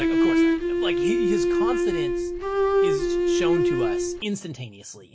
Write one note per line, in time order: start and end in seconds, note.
0.00 0.59 E4
0.60 2.40 F4
2.41 2.98 G4
2.98 4.18 F4